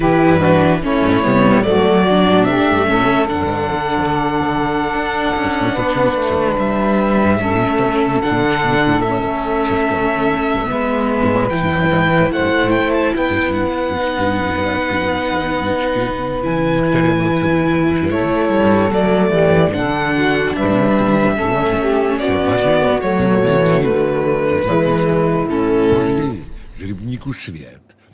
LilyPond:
<<
  \new Staff \with { instrumentName = "violin" } { \time 4/4 \tempo 4 = 73 b'4 cis''4 d''4 e''4 | fis''1 | e''2 fis''4 e''4~ | e''2 g''4 fis''8 g''16 a''16 |
g''8 fis''2.~ fis''8 | gis''2 cis''4 d''4 | fis''4 e''2 d''4 | cis''4 b'2 a'4 | }
  \new Staff \with { instrumentName = "saxophone" } { \time 4/4 g'8 fis'8 e'4 fis'4 g'8 a'8~ | a'2. b'4~ | b'4 a'2.~ | a'4 b'2 c''4 |
b'1~ | b'2 a'4. g'8 | a'8 fis'8 b'4 a'8 g'8 fis'4~ | fis'2 e'2 | }
  \new Staff \with { instrumentName = "viola" } { \time 4/4 e'8 d'8 cis'8 b8 a8 d'4 cis'8 | d'1~ | d'4 cis'4 d'4 cis'4~ | cis'4 b4 e'2~ |
e'4 dis'2. | e'2. a4 | d'2 cis'4. b8 | a2 gis4 cis'4 | }
  \new Staff \with { instrumentName = "cello" } { \time 4/4 e4 a8 g8 fis4 a4 | d2 d'8 cis'8 b8 a8 | g4 a4 d4 a4~ | a4 gis4 e4 a4 |
b1 | e2 a8 g8 fis8 e8 | d4 g4 a4 b4 | fis8 e8 d4 e4 a,4 | }
>>